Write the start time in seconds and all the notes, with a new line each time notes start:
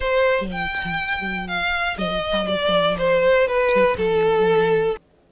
0.00 C5
0.51 G5
1.47 F5
1.97 D#5
2.47 D5
2.98 C5
3.47 B4
3.97 A4